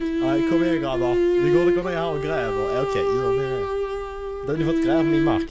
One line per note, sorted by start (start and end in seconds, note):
0.00 0.90 E4
0.92 1.82 F4
1.82 4.55 G4
4.56 5.47 E4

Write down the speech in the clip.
Nej, kom igen grabbar. Vi går, går ner här och gräver. Ja, Okej, gör ni det? Du, ni får inte gräva min mark.